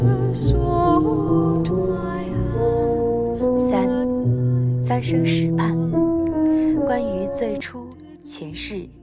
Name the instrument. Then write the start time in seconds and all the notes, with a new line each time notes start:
tuba
0.00 B2
0.40 C#3
0.82 D#3
1.26 E3
1.69 F#3
2.54 A#3
3.40 B3
4.24 B2
5.07 E3
5.92 E4
6.31 D#4
6.76 C#4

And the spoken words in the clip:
三，三生石畔，关于最初前世